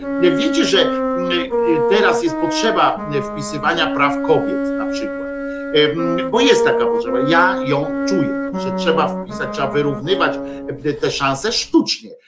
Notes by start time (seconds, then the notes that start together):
0.00 C#4
0.72 C4
1.49 A#3
2.24 D#4
2.96 G#3
3.73 C#4
5.96 C4
6.31 A#3
7.03 C4
7.80 C#4
8.52 F#3
9.28 G#3
10.02 C#3